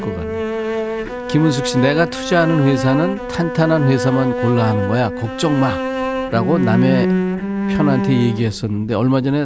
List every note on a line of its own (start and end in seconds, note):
0.00 1.05 A3
1.08 2.12 B3
2.12 3.17 C4
3.17 5.25 B3
5.25 6.30 C4
6.33 7.38 F#3
7.39 8.44 G3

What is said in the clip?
것 같네요. 김은숙 씨, 내가 투자하는 회사는 탄탄한 회사만 골라 하는 거야. 걱정 마. 라고 남의 편한테 얘기했었는데 얼마 전에